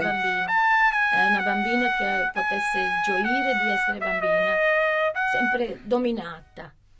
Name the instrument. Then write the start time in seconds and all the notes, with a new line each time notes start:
trumpet
0.00 F#5
0.48 A5
0.92 G#5
1.38 F#5
2.34 G#5
3.24 F#5
4.00 E5
4.21 D#5
5.14 F#5